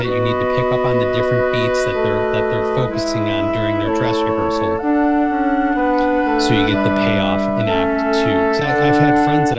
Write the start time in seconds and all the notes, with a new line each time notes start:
0.00 B3 F#4 B4 D#5
1.93 A3
2.87 G#3 E4 E5
3.84 A3 A4 C#5
4.78 D4 F#5
5.29 C#4
5.74 B3 B4
6.25 A3
6.71 G3 E5
7.64 A3 C#4 A4
8.60 D3 D4 F#5